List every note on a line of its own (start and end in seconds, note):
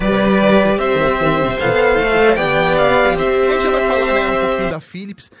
0.00 0.77 G3
0.00 1.59 G4
0.00 0.78 B4
0.00 0.78 D5
0.78 1.57 C4
0.78 2.36 C5
0.78 1.57 E5
1.59 1.98 B3
1.59 2.37 A4
1.59 2.35 F5
1.98 2.36 A3
2.35 3.14 B3
2.35 4.71 G4
2.35 3.15 D5
2.35 2.75 G5
2.77 3.17 F5
3.14 4.71 C4
3.14 4.71 C5
3.14 4.71 E5